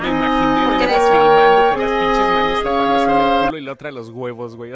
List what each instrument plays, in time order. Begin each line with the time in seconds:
0.00 bassoon C4, clarinet D#4, oboe D#5, flute G#5
0.88 bassoon A#3, clarinet A#4, oboe C#5, flute G5
1.72 bassoon C4, clarinet G#4, oboe D#5, flute G#5
2.63 bassoon C#4, oboe C#5, flute F5
3.07 oboe C5